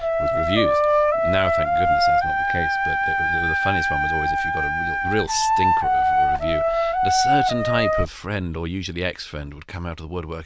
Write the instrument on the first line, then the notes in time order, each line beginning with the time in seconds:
flute
0.00 E5
0.56 D5
1.11 E5
1.65 F5
2.20 G5
5.27 A5
5.81 F#5
6.39 E5
6.93 F#5
7.48 D#5